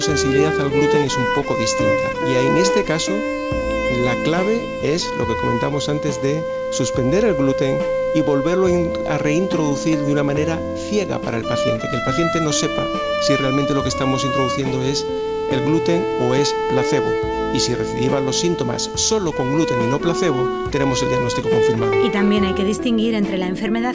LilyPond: \new Staff \with { instrumentName = "violin" } { \time 4/4 \tempo 4 = 84 g'4 a'8 b'8 c''4 b'4 | c''2. b'4 | c''1~ | c''1 |
d''8 e''4 d''2 cis''8~ | cis''8 a'2.~ a'8~ | a'2. b'4 | fis'4 b'4 a'8 g'8 fis'4 | }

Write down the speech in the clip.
sensibilidad al gluten es un poco distinta y en este caso la clave es lo que comentamos antes de suspender el gluten y volverlo a reintroducir de una manera ciega para el paciente, que el paciente no sepa si realmente lo que estamos introduciendo es el gluten o es placebo y si reciban los síntomas solo con gluten y no placebo, tenemos el diagnóstico confirmado. Y también hay que distinguir entre la enfermedad